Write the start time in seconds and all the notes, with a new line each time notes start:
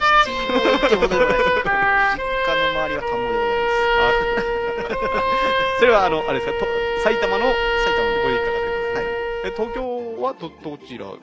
0.00 D5
0.25 C5
1.11 B4
1.64 G4
2.17 C5
3.00 A#4
4.91 C5
5.99 A#4